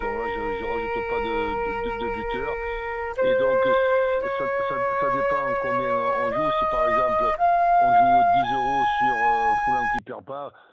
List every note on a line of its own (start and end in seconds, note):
0.00 3.15 A#4
3.16 4.21 C5
4.21 6.31 C#5
6.31 7.36 D#5
7.37 8.42 F5
8.42 9.99 G#5